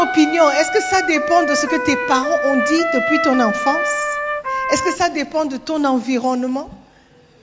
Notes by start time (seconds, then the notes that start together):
0.00 F#5
1.14 D5
1.66 B4
2.22 D5
2.77 E5
3.32 D5
4.44 C5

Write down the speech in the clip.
opinion, est-ce que ça dépend de ce que tes parents ont dit depuis ton enfance? Est-ce que ça dépend de ton environnement?